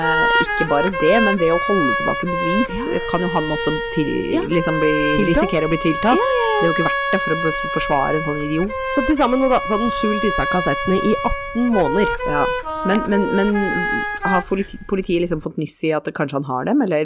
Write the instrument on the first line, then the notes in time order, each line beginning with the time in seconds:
oboe
0.00 A#4
0.45 G#4
0.66 A#4
0.92 C5
1.37 C#5
2.25 C5
2.68 A#4
4.50 C5
5.40 C#5
8.68 C5
9.16 C#5
11.72 B4
11.83 A#4
12.18 B4
12.63 D#4
13.10 A#4
13.52 G#4
14.20 G4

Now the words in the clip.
eh, ikke bare det, men ved å holde tilbake bevis, kan jo han også til, Ja. liksom bli, risikere å bli tiltalt. Det er jo ikke verdt det for å forsvare en sånn idiot. Så til sammen nå da, så hadde han skjult disse kassettene i 18 måneder. Ja. Men, men, men har politiet liksom fått nyss i at kanskje han har dem, eller